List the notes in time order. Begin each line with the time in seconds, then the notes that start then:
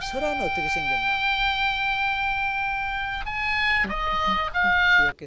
0.00 G5
3.25 G#5
3.88 D#5
4.53 F5